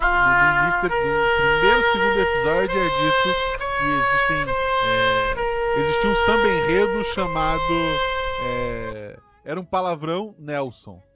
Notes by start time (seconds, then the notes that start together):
0.00 F4
0.89 A#4
2.68 C5
3.59 C#5
4.46 C5
5.35 A#4
7.16 C5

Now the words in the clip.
no, no início, de- no primeiro, segundo episódio é dito que existem. É, existia um samba enredo chamado. é, era um palavrão Nelson.